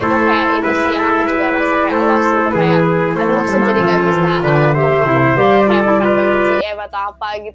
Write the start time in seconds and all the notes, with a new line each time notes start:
0.00 A3 E4 A4 C5
0.62 G#3 B4 E5
0.97 A4
1.26 B4
1.58 D5
1.89 A3 A4 C5
2.49 E3 G#4 B4
3.14 A3 A4 C5
3.46 G3
3.79 F3 F4
4.09 E3
4.42 D3 B4 D5
4.74 G4 C5 E5
5.03 C3 E4
5.34 G3 G4 D5
5.67 F4 A4
5.84 E4
6.00 F4 B4